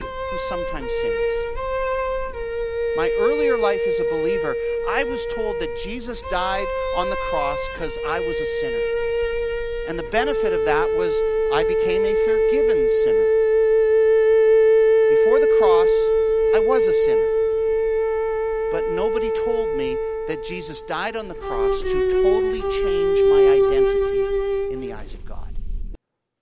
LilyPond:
\new Staff \with { instrumentName = "viola" } { \time 4/4 \tempo 4 = 77 c''4 ais'4 c''4 ais'4~ | ais'1 | c''2 ais'2~ | ais'4 a'2.~ |
a'1~ | a'1~ | a'2.~ a'8 g'8 | fis'4 g'2. | }